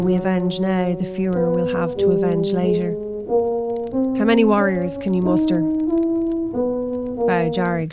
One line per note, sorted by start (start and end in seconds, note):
0.00 1.30 F#3
1.34 1.96 B3
1.96 2.61 G3
2.61 3.26 G#3
3.28 3.92 A#3
3.92 4.57 C4
4.57 5.22 C#4
5.24 5.87 D#4
5.87 6.52 E4
6.53 7.17 B3
7.17 7.82 A#3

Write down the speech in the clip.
we avenge now, the fewer we'll have to avenge later. How many warriors can you muster? Bodb Dearg